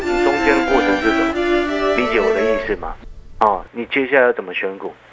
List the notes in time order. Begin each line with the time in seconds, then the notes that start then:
0.00 D4 F4 F5 A5
0.36 C4 E4
0.66 B3 D4 G5
1.01 C#4 E4 E5
1.30 D4 F4 D5 F5
1.67 G4 E5
2.01 A3 A4
2.35 C#5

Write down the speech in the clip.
你中间的过程是什么？理解我的意思吗？哦，你接下来要怎么选股？